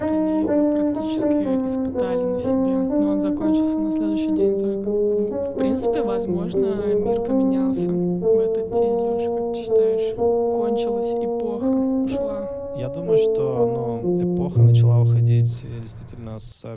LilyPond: \new Staff \with { instrumentName = "tuba" } { \time 4/4 \tempo 4 = 124 dis'4 d'4 dis'8 d'8 c'4 | b4 c'4 d'4 dis'4~ | dis'4 g4 gis4 cis'8 c'8 | ais4 f8 g8 gis8 ais8 c'4 |
f4 a4 ais2 | a4 ais2. | c'4 cis'2 a4 | ais4 f4 ais,2 | }